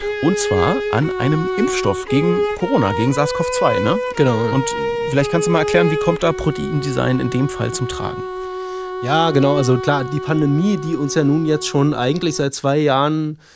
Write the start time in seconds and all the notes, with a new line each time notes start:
0.00 G#4
1.02 F#4
2.07 G#4
2.59 A#4
3.10 B4
4.14 A#4
5.16 G#4
6.22 F#4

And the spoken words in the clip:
Und zwar an einem Impfstoff gegen Corona, gegen SARS-CoV-2, ne? Genau. Und vielleicht kannst du mal erklären, wie kommt da Proteindesign in dem Fall zum Tragen? Ja, genau. Also klar, die Pandemie, die uns ja nun jetzt schon eigentlich seit zwei Jahren